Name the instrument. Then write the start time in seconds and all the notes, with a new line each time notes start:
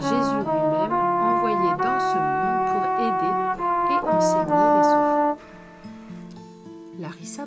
trombone
0.00 C#4
0.45 D#4
0.89 F4
1.78 F#4
3.58 F4
4.05 D#4
4.47 D4